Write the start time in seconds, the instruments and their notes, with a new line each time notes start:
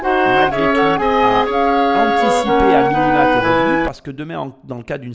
0.00 bassoon D#4, clarinet F#4, oboe C5, flute F#5
0.50 bassoon C#4, clarinet G#4, oboe C#5, flute E5
0.73 clarinet A4, flute F#5
0.97 bassoon C4, clarinet G#4, oboe D#5, flute G#5
1.45 bassoon C#4, oboe C#5
1.52 flute F5
2.19 bassoon B3
2.44 bassoon A#3, clarinet C#4, flute F#5
2.90 bassoon B3, clarinet D#4, oboe B4
3.40 bassoon E3, clarinet E4, flute G#5